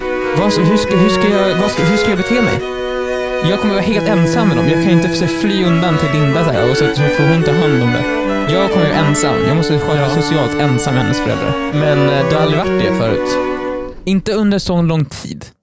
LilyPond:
<<
  \new Staff \with { instrumentName = "violin" } { \time 4/4 \tempo 4 = 138 b'2 cis''4 dis''4 | f''4 fis''4 dis''2~ | dis''4 gis''2.~ | gis''4 e''2 fis''4 |
g''4 fis''2 e''4 | d''8 e''4. fis''2~ | fis''2. d''4 | cis''8 d''16 e''16 cis''4 b'2 | }
  \new Staff \with { instrumentName = "violin" } { \time 4/4 fis'4 gis'8 b'4 ais'8 b'4~ | b'4 cis''4 b'2~ | b'1~ | b'4 cis''4. b'8 a'4 |
b'4 a'4 b'4. a'8~ | a'8 b'8 a'2.~ | a'4. b'8 cis''4 b'4~ | b'4 ais'4 fis'2 | }
  \new Staff \with { instrumentName = "viola" } { \time 4/4 dis'2 fis'2 | gis'4 fis'2.~ | fis'4 e'2.~ | e'2 a'8 g'8 fis'8 e'8 |
d'8 e'8 fis'8 e'8 d'4. cis'8 | d'4. cis'8 d'2~ | d'2 cis'4 fis'4 | g'4 fis'8 e'8 d'2 | }
  \new Staff \with { instrumentName = "cello" } { \time 4/4 b8 ais8 gis4 fis4 b4 | ais8 gis8 ais4 b2~ | b4 e2. | e'8 dis'8 cis'8 b8 a4 d'8 cis'8 |
b8 cis'8 d'8 cis'8 b8 a8 g8 a8 | fis8 g8 a4 d2~ | d4 d'4 ais4 b4 | e4 fis4 b2 | }
>>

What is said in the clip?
Vad, hur, ska, hur, ska jag, vad ska, hur ska jag bete mig? Jag kommer vara helt ensam med dem. Jag kan inte fly undan till Linda så här, och så, så får hon ta hand om det. Jag kommer vara ensam. Jag måste sköta mig Ja. socialt ensam med hennes föräldrar. Men eh, du har aldrig varit det förut? Inte under så lång tid.